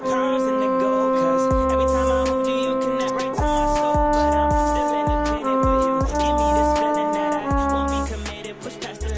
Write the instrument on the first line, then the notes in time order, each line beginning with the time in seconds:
trombone
0.00 C4
3.39 D4
5.41 C4
6.08 D4
7.42 C#4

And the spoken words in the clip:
pearls, and the gold. Cause every time I hold you, you connect right to my soul. But I'm still independent, but you give me this feeling that I won't be committed. Push past the